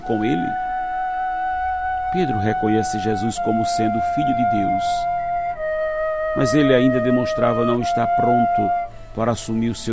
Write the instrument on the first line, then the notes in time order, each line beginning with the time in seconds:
flute
0.00 F#5
3.34 F5
5.55 D#5
7.78 F5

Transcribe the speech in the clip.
com ele. Pedro reconhece Jesus como sendo filho de Deus, mas ele ainda demonstrava não estar pronto para assumir o seu